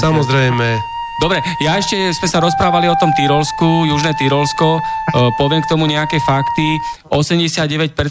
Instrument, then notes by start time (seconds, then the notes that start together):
flute
0.00 A#5
2.33 G5
3.44 A5
5.80 A#5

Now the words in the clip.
Samozrejme. Dobre, ja ešte sme sa rozprávali o tom Tyrolsku, Južné Tyrolsko, e, poviem k tomu nejaké fakty. 89%